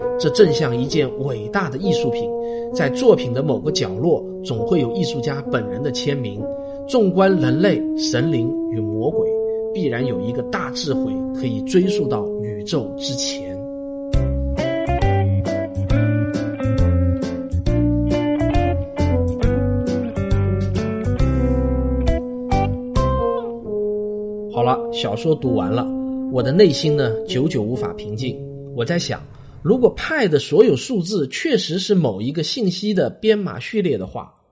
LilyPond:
\new Staff \with { instrumentName = "tuba" } { \time 4/4 \tempo 4 = 66 b8 ais8 gis4 ais4 b4 | fis4 ais4 b4 cis'4 | dis'4 e'4 a4 b4 | c'4 gis4 cis'2~ |
cis'2.~ cis'8 d'8~ | d'8 cis'8 b8 cis'4 fis4 b8~ | b4. ais8 gis4 ais4 | c'4 cis'8 a8 fis8 gis8 cis4 | }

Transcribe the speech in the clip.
这正像一件伟大的艺术品，在作品的某个角落，总会有艺术家本人的签名。纵观人类、神灵与魔鬼，必然有一个大智慧可以追溯到宇宙之前。好了，小说读完了，我的内心呢，久久无法平静。我在想，如果派的所有数字确实是某一个信息的编码序列的话，